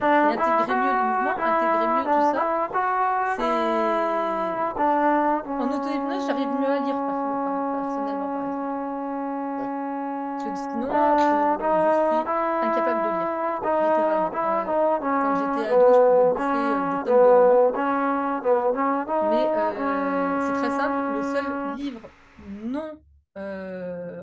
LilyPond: \new Staff \with { instrumentName = "trombone" } { \time 4/4 \tempo 4 = 88 d'8 e'8 fis'4 e'4 d'8 e'8 | fis'4 e'2 d'4 | cis'1~ | cis'1 |
d'4 dis'4 e'2 | dis'4 e'8 dis'8 cis'4 b4 | cis'4 b4 cis'4 b8 cis'8 | dis'4 cis'2. | }